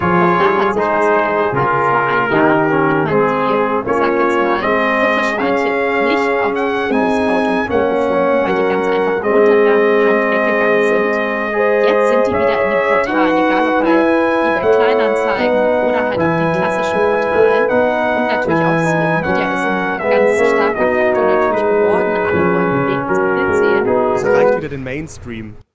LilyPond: <<
  \new Staff \with { instrumentName = "trumpet" } { \time 4/4 \tempo 4 = 78 cis''4 c''4 ais'2 | gis'4 cis''4 dis''4 f''4~ | f''8 fis''8 gis''4 fis''2 | dis''1 |
e''4 fis''4 gis''4 fis''4~ | fis''4 gis''2 fis''4 | gis''4 fis''4 e''4 dis''8 cis''8 | b'2 ais'4 gis'8 ais'16 b'16 | }
  \new Staff \with { instrumentName = "horn" } { \time 4/4 gis'2. g'4 | gis'4 f'4 gis'2~ | gis'2 cis''4 ais'4 | gis'2. c''4 |
cis''4 b'2 cis''4 | b'1~ | b'4. ais'8 gis'4 fis'4 | gis'2 fis'2 | }
  \new Staff \with { instrumentName = "trombone" } { \time 4/4 f'4 dis'4 f'4 dis'8 cis'8 | c'4 cis'4 c'4 cis'4~ | cis'4 dis'4 cis'2 | c'2. gis'4~ |
gis'4 fis'4 e'2 | dis'4 e'2 dis'4 | e'8 dis'8 cis'4 b8 cis'8 dis'4~ | dis'4 cis'2 dis'8 b8 | }
  \new Staff \with { instrumentName = "tuba" } { \time 4/4 f8 g8 gis4 cis4 dis4 | gis4 ais4 gis4 cis'4~ | cis'4 c'4 ais4 fis4 | gis1 |
cis'4 dis'4 e'4 a4 | b4 e8 fis8 gis8 a8 b4 | e4 fis4 gis8 ais8 b8 ais8 | gis8 fis8 f8 cis8 fis8 gis8 b8 gis8 | }
>>